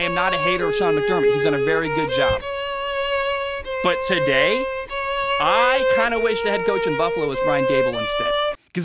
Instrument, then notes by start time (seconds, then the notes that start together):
violin
0.00 C#5
0.59 G#4
1.82 A#4
2.08 C5
2.40 C#5
3.64 C5
4.89 C#5
5.45 C5
6.08 A#4
7.33 C5
7.92 D5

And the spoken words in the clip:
am not a hater of Sean McDermott. He's done a very good job. But today, I kind of wish the head coach in Buffalo was Brian Daboll instead. Because